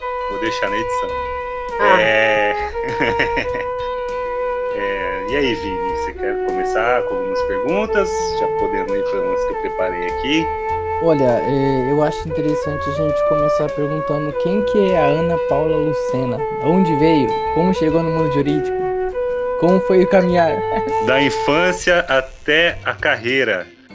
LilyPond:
\new Staff \with { instrumentName = "flute" } { \time 4/4 \tempo 4 = 88 b'2~ b'8 ais'8 gis'4 | ais'4 b'2. | ais'4 fis'4 b'4. a'8~ | a'4 b'4 a'2~ |
a'2 b'8 cis''8 d''4 | cis''4 b'2. | a'2 b'4 fis'4 | b'2 a'2 | }